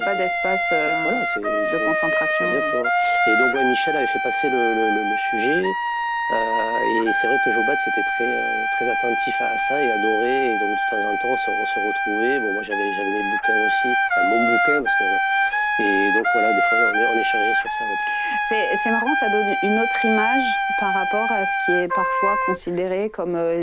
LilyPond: \new Staff \with { instrumentName = "trumpet" } { \time 4/4 \tempo 4 = 85 f''2 dis''2 | f''4 g''2. | ais''2 g''2~ | g''1~ |
g''2 gis''4 g''4 | f''4 g''4 gis''4 f''4 | g''4 gis''2 g''4~ | g''2. c''4 | }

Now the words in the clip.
pas d'espace voilà, de concentration. exactement. Et donc, ouais, Michel avait fait passer le, le, le sujet. Euh, et c'est vrai que Jobat c'était très euh, très attentif à, ça et adoré et donc de temps en temps on se, se retrouvait bon moi j'avais j'avais mes bouquins aussi. Enfin mon bouquin parce que et donc voilà des fois on, on échangeait sur ça c'est c'est marrant ça donne une autre image par rapport à ce qui est parfois considéré comme euh,